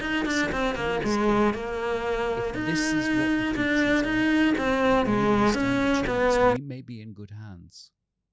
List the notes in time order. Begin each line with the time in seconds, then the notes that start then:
0.00 D#4
0.25 D4
0.52 C4
0.75 A#3
1.03 G#3
1.54 A#3
2.54 D#4
3.55 D4
4.03 D#4
4.57 C4
5.05 G#3
5.53 C#4
6.06 B3